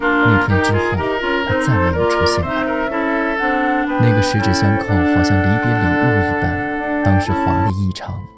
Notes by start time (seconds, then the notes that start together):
0.00 A#3 D4 F4 A#4
0.47 D#3 D#4 G4
0.70 F4 G#4
0.97 D#4 G4 A#4
1.19 C#4 F4
1.46 C4 D#4 C5
1.70 A4
1.91 A#3 F4 A#4 D5
2.41 C4 D#4 C5 E5
2.66 A#4
2.88 C#4 E4 A4
3.37 C4 D4 F#5
3.86 B3 B4 G5
4.36 C#4 E4 A4
4.85 D4 F#5
5.81 D3
6.78 D4
7.01 G5
7.24 C#4 E4 A5